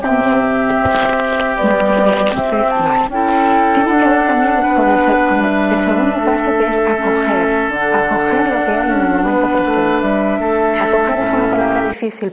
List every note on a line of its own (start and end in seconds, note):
0.00 0.79 C3
0.00 1.55 C4
0.00 3.08 G4
0.00 1.57 E5
0.79 1.56 C4
1.56 2.32 G3
1.56 2.33 B3
1.56 2.33 D5
2.32 3.09 C4
2.32 3.08 C4
2.32 2.70 E5
2.70 3.08 A5
3.08 3.85 C#4
3.08 3.85 E4
3.08 4.62 A4
3.08 3.87 G5
3.85 6.93 D4
3.85 4.65 D4
3.85 5.41 F#5
4.62 5.38 B3
4.62 6.16 B4
5.38 6.15 G3
5.38 7.72 E5
6.17 7.68 A3
6.17 9.25 A4
6.96 7.73 C#4
7.68 8.45 D3
7.68 10.00 F#5
7.75 11.16 D4
8.47 8.85 D4
8.86 9.22 C#4
9.22 9.60 B3
9.22 10.40 B4
9.65 10.02 A3
10.00 10.39 G3
10.00 11.93 E5
10.39 11.16 A3
10.39 11.55 A4
11.16 11.93 A2
11.16 11.93 C#4
11.56 11.94 G4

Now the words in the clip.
también, un momentito porque estoy, vale. Tiene que ver también con el, con el segundo paso que es acoger, acoger lo que hay en el momento presente. Acoger es una palabra difícil